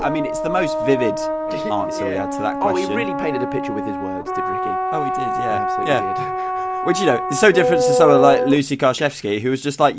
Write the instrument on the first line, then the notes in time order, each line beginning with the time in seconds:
trombone
0.00 D#4
2.11 C#4
4.26 F#4
7.48 B3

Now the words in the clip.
I mean, it's the most vivid answer we had to that question. Oh, he really painted a picture with his words, did Ricky? Oh, he did. Yeah, He absolutely yeah. did. Which you know is so different to someone like Lucy Karszewski, who was just like,